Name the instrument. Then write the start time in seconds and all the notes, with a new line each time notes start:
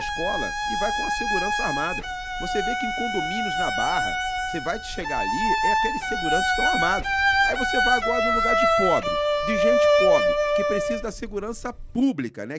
violin
0.00 G#5
2.02 F#5
5.03 A5
6.01 F#5
7.03 G5
7.55 F#5
8.02 E5
9.02 D5